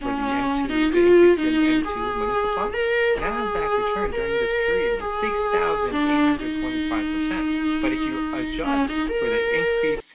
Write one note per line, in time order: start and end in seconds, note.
0.01 0.69 C#4
0.69 0.92 D#4
0.92 1.37 F4
1.37 1.82 D#4
1.84 2.73 G#4
2.73 3.18 A#4
3.20 4.11 G#4
4.12 5.00 A#4
5.00 5.91 G#4
5.91 6.37 D4
6.39 8.64 D#4
8.64 8.86 C#4
8.88 9.08 D#4
9.08 9.99 A#4